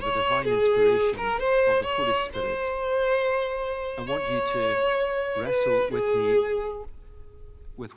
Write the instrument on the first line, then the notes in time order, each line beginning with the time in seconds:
violin
0.00 C#5
0.44 G#4
1.17 A#4
1.39 C5
1.82 C#5
2.33 C5
4.06 C#5
5.45 B4
5.90 G#4